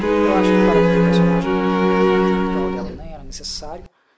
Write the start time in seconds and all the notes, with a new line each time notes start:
0.00 G#3 D#4 G#4 B4
0.35 F#3
0.72 F3 C#4
1.41 F#3 F#4 A#4